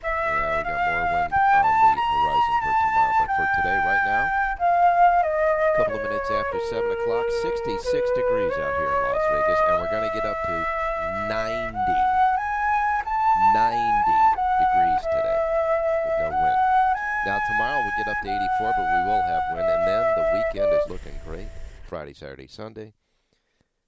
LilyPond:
\new Staff \with { instrumentName = "flute" } { \time 4/4 \tempo 4 = 92 e''4 f''4 g''8 a''8 ais''4 | a''4 g''2 f''4 | dis''4 cis''4 ais'2 | b'4 cis''4 dis''4 e''4~ |
e''2 fis''4 gis''4 | a''4 gis''8 a''8 fis''4 e''4~ | e''4 fis''4 gis''2 | fis''2 e''4. d''8 | }